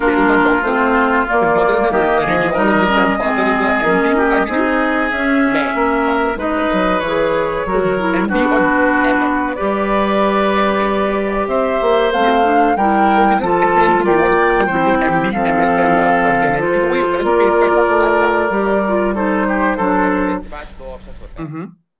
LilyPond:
<<
  \new Staff \with { instrumentName = "flute" } { \time 4/4 \tempo 4 = 94 ais'4 c''4 d''4 dis''4~ | dis''1 | e''2 dis''4 cis''4~ | cis''4 b'2 d''4~ |
d''2 e''4 f''4 | g''4 a''4 g''2 | f''2 c''4 d''4~ | d''2 c''2 | }
  \new Staff \with { instrumentName = "oboe" } { \time 4/4 f'2. g'8 gis'8 | ais'4 gis'4. g'8 gis'4~ | gis'4 ais'4 b'2 | ais'4 fis'2 b'4~ |
b'2 c''2 | ais'4 a'4 d''4 c''8 g'8 | a'2. ais'4~ | ais'2 a'8 g'8 a'4 | }
  \new Staff \with { instrumentName = "clarinet" } { \time 4/4 d'4 c'4 ais2 | dis'8 cis'8 c'4 cis'4 dis'4 | cis'2 dis'4 gis'4 | fis'8 e'8 d'2 g'4~ |
g'2. c'8 d'8 | e'4 f'2 e'4 | c'2 f'2~ | f'4 g'8 f'8 dis'4 d'4 | }
  \new Staff \with { instrumentName = "bassoon" } { \time 4/4 ais4 a4 ais4 dis8 f8 | g4 gis4 ais4 c'4 | cis'4 ais4 gis8 fis8 e4 | fis4 b2 g4~ |
g2 c'8 ais8 a4 | g4 f4 ais4 c'4 | f2. ais4 | a4 g2 fis4 | }
>>